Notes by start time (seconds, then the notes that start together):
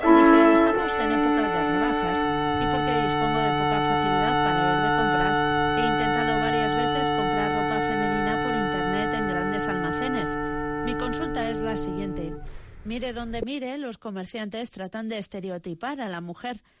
0.00 C#4 E4 A4 E5
0.72 D4 F#5
2.24 D3